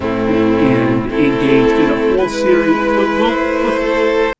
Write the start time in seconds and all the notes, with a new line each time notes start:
0.00 A2 A3 C4 E4
1.09 A3 C4 E4 A4
2.17 G#3 E4 B4
3.26 A3 C5
3.79 A4